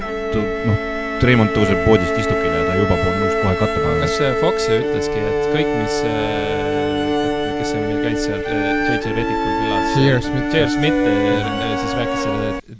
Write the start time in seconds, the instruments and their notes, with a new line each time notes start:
0.00 cello A3, viola C#4, violin A4 E5
4.79 cello D3, viola D4, violin F#5
7.82 cello D4
8.43 violin G5
9.01 cello C#4, viola E4, violin A5
10.21 cello D4, viola D4, violin F#5
10.84 violin B4
11.42 cello A#3, viola C#4, violin C#5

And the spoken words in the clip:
tu- noh, Treimond tõuseb poodist istukile ja ta juba on nõus kohe katte aga panema. kas äh, Fox ütleski, et kõik, mis, kes see meil käis seal JJ Redicul külas, J.R. Smith. Smith mm -hmm. siis rääkis selle